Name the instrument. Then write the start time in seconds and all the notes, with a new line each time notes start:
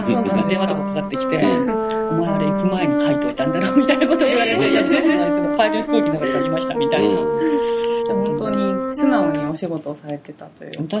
bassoon
0.00 G3
1.12 C4
1.42 B3
1.66 A3
2.25 G3
2.78 D4
3.36 C4
4.49 C#4
5.04 D4
5.62 D#4
5.86 D4
6.19 C4
6.73 A#3
8.42 C4
8.96 D4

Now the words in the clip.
ですか電話とかかかってきて「お前あれ行く前に書いといたんだろ」みたいなことを言われて「いやそん。なことないですよ帰りの飛行機の中で書きました」みたいな、うん。じゃあ本当に素直にお仕事をされてたというか。